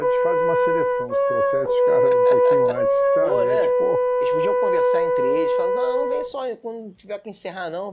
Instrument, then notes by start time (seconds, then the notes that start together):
horn
0.00 B4
1.09 C#5
1.65 B4
2.74 C#5
3.28 B4